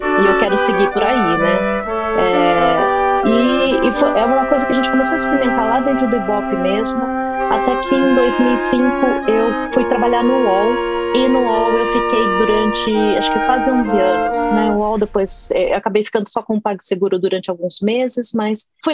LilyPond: <<
  \new Staff \with { instrumentName = "flute" } { \time 4/4 \tempo 4 = 130 d''4 g''4 fis''4 e''4~ | e''4 f''4 g''4 e''8 d''8 | c''8 d''8 e''2.~ | e''2. g''4~ |
g''4 gis''2.~ | gis''2 ais''2~ | ais''1 | g''2 f''2 | }
  \new Staff \with { instrumentName = "oboe" } { \time 4/4 a'4 b'8 cis''8 d''2 | cis''4 d''2 c''4 | g'1~ | g'1 |
c''2. cis''4 | dis''4 cis''2.~ | cis''4 d''2. | ais'2 c''4 ais'4 | }
  \new Staff \with { instrumentName = "clarinet" } { \time 4/4 fis'4 g'4 a'4 b'4 | a'2 g'4. f'8 | e'8 d'8 c'2.~ | c'1 |
g'4 f'2. | dis'4 f'2.~ | f'1 | dis'2. d'4 | }
  \new Staff \with { instrumentName = "bassoon" } { \time 4/4 d'8 cis'8 b4 a4 g4 | a4 d'8 c'8 b4 c'4~ | c'8 b8 c'2 c4~ | c2 c'2~ |
c'4 f'4 dis'4 cis'4 | c'4 ais2.~ | ais1 | dis'2 a4 ais4 | }
>>